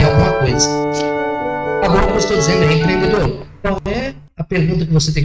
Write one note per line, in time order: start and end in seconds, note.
0.00 0.46 A3
0.00 0.47 E4
0.00 0.47 C#5
0.00 0.48 G5
0.48 0.95 D3
0.48 2.33 D4
0.48 1.40 A4
0.48 1.88 F#5
0.96 1.15 D4
1.15 1.38 C#4
1.40 1.63 B3
1.40 2.33 B4
1.64 1.87 A3
1.87 2.31 G3
1.87 2.79 E5
2.31 2.77 A3
2.31 2.78 C#4
2.31 3.25 A4
2.78 3.28 D3
2.78 3.24 A3
2.78 3.25 F#5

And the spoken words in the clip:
em alguma coisa. Agora, o que eu estou dizendo é, empreendedor, qual é a pergunta que você tem